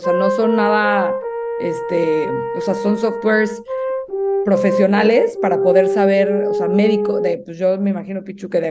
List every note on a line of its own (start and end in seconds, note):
0.02 0.40 C5
0.40 0.81 A#4
0.81 1.22 C5
1.22 3.66 A#4
3.66 4.07 C5
4.08 4.49 G4
4.49 4.90 C5
4.93 5.34 A#4
5.34 6.13 G4
6.13 7.35 G#4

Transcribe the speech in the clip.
sea, no son nada, este, o sea, son softwares profesionales para poder saber, o sea, médico, de, pues yo me imagino, Pichu, que de